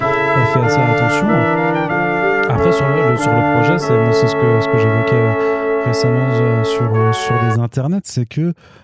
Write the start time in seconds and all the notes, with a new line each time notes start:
0.00 C#3 E4 A4 E5
0.62 D3 D4 F5
1.26 E3 A#4 E5
1.56 F5
1.74 G5
1.89 F3 A4 F5
2.21 G3
2.52 A3 C#4 E5
3.15 D3 D4 F5
3.79 A3 C#4 E5
6.93 F#4 C#5